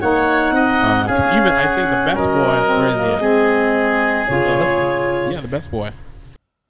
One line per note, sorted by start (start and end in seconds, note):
0.00 0.51 A#3
0.00 1.05 D#4
0.00 0.54 C#5
0.00 1.07 F#5
0.51 1.05 C4
0.51 1.05 D#5
1.05 2.65 C#4
1.05 2.15 C#4
1.05 2.12 G#4
1.05 1.60 F5
1.60 2.14 F#5
2.15 3.19 F#3
2.15 3.21 A#4
2.15 4.27 D#5
2.65 2.92 C4
2.94 3.20 A#3
3.19 4.26 G#3
3.19 4.27 C4
3.19 5.35 G#4
4.27 5.36 C#3
4.27 5.34 F4
4.27 5.34 C#5